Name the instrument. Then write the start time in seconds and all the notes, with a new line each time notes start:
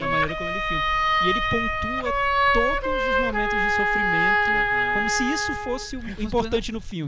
oboe
0.00 C#5
0.28 D#5
2.04 C#5
2.82 C5
3.33 G#4